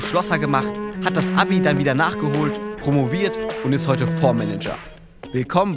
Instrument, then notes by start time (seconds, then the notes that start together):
cello
0.00 G#3
0.93 F#3
1.84 G#3
2.80 A3
3.72 E3